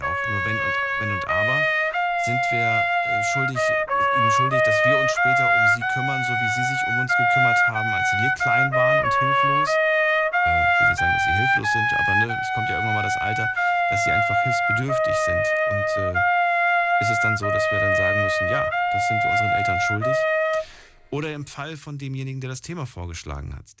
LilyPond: \new Staff \with { instrumentName = "trumpet" } { \time 4/4 \tempo 4 = 93 cis''2 dis''4 f''4~ | f''4. dis''8 cis''4 dis''4 | f''4 fis''2 f''4 | fis''4 f''8 dis''8 cis''4 dis''4 |
f''4 g''4 gis''4 fis''4~ | fis''4 f''2 dis''4~ | dis''4 f''2 dis''4~ | dis''4 f''2 dis''4 | }